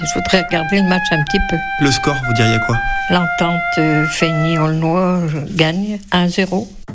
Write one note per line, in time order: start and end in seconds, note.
0.00 0.49 F5
0.50 0.74 G5
0.77 1.25 G#5
1.26 2.22 G5
2.22 2.71 F5
2.72 3.19 G5
3.19 4.17 F5
4.19 4.68 E5